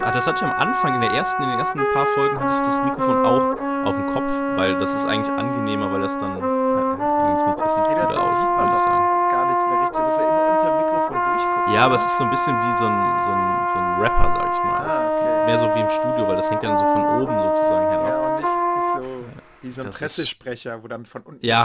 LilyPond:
\new Staff \with { instrumentName = "trombone" } { \time 4/4 \tempo 4 = 101 fis'2. gis'4 | cis'4 c'4 cis'2~ | cis'2~ cis'8. c'4 d'16~ | d'8. dis'4 f'2~ f'16~ |
f'8. dis'2 f'4~ f'16~ | f'1~ | f'4 dis'2. | d'4 dis'2 f'4 | }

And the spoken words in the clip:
Ah, das hatte ich am Anfang, in der ersten, in den ersten paar Folgen hatte ich das Mikrofon auch auf dem Kopf, weil das ist eigentlich angenehmer, weil das dann äh, äh, eigentlich nicht, es sieht Hey, da aus, würde ich sagen. gar nichts mehr richtig, aber es ist ja immer unter dem Mikrofon durchgucken. Ja, aber oder? es ist so ein bisschen wie so ein, so ein, so ein Rapper, sag ich mal. Ah, okay. Mehr so wie im Studio, weil das hängt dann so von oben sozusagen herab. Ja, und nicht, nicht so wie so ein das Pressesprecher, wo dann von unten Ja.